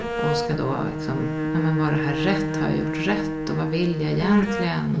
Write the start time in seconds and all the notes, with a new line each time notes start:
0.00 A#3
0.52 D#3
4.19 G#3
4.44 A#3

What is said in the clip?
och ska då liksom, ja men var det här rätt? Har jag gjort rätt? Och vad vill jag egentligen?